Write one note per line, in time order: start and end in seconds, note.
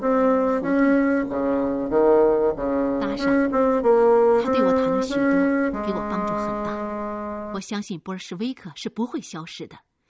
0.00 0.61 C4
0.61 1.24 C#4
1.29 1.89 C#3
1.89 2.53 D#3
2.56 3.17 C#3
3.17 3.49 C#4
3.51 3.82 C4
3.82 4.44 A#3
4.44 5.07 C4
5.09 5.72 C#4
5.72 7.59 G#3